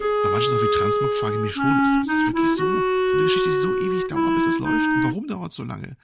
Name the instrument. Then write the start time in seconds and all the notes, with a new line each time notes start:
clarinet
0.00 G#4
1.55 C#4
2.05 D#4
2.32 E4
2.56 F#4
4.11 E4
4.61 D#4